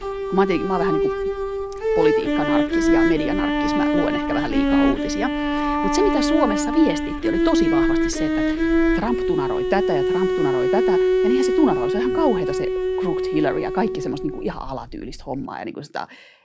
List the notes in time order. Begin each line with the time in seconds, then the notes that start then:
0.01 G4
1.80 A4
2.24 D4
2.70 E4
3.15 D4
4.50 C#4
4.96 D4
7.23 E4
8.14 D#4
8.57 E4
9.04 F#4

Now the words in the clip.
kun mä, mä oon vähän niin kuin politiikkanarkkis ja medianarkkis, mä luen ehkä vähän liikaa uutisia, mutta se mitä Suomessa viestitti oli tosi vahvasti se, että Trump tunaroi tätä ja Trump tunaroi tätä. Ja niinhän se tunaroi. Se on ihan kauheata se Crooked Hillary ja kaikki semmoista niin kuin ihan alatyylistä hommaa ja niin kuin sitä